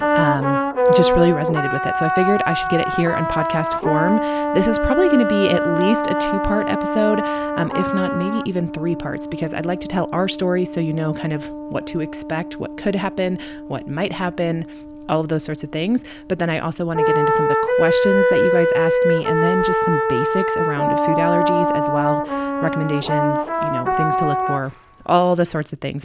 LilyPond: \new Staff \with { instrumentName = "trombone" } { \time 4/4 \tempo 4 = 78 d'8 cis'8 b4 fis'2 | e'4 d'2.~ | d'2 cis'4 d'4~ | d'1~ |
d'1~ | d'2 a'4 b'4~ | b'4 a'2 d'4~ | d'4 cis'4 d'8 e'8 fis'4 | }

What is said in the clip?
Um, just really resonated with it. So I figured I should get it here on podcast form. This is probably going to be at least a two part episode, um, if not maybe even three parts, because I'd like to tell our story so you know kind of what to expect, what could happen, what might happen, all of those sorts of things. But then I also want to get into some of the questions that you guys asked me and then just some basics around food allergies as well, recommendations, you know, things to look for, all the sorts of things.